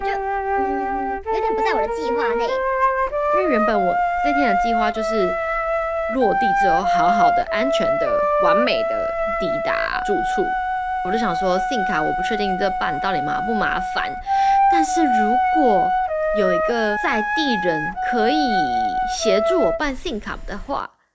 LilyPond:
\new Staff \with { instrumentName = "flute" } { \time 4/4 \tempo 4 = 97 g'2 a'4 ais'4 | c''4 d''8 dis''8 f''2 | e''2 g''4 f''4 | e''4 d''4 e''2 |
fis''1~ | fis''2. g''4 | fis''2 dis''4 gis''4~ | gis''4 fis''2 e''4 | }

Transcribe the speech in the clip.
就嗯，有点不在我的计划内。因为原本我这天的计划就是落地之后，好好的、安全的、完美的抵达住处。我就想说，信卡我不确定这办到底麻不麻烦，但是如果有一个在地人可以协助我办信卡的话，